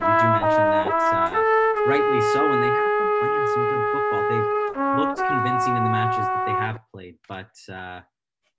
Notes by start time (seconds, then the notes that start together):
0.01 E4
0.42 D#4
0.87 E4
1.33 A4
1.75 G#4
4.74 C#4
5.17 F#4